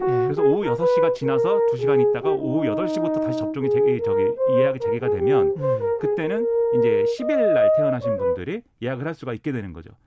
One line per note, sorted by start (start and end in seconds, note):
0.00 0.36 F#4
0.36 0.56 G#4
0.62 0.79 A#4
0.79 1.19 B4
1.22 1.79 A#4
1.79 2.19 G#4
2.22 2.38 G4
2.38 3.58 D#4
3.59 3.98 G#4
3.98 4.37 A#4
4.37 4.77 C5
4.80 5.00 A#4
5.01 5.17 G#4
5.17 5.57 G4
5.60 5.79 C5
5.79 5.99 A#4
5.99 6.19 G#4
6.20 7.19 A#4
7.19 7.99 D#5
8.01 8.18 C#5
8.18 8.38 B4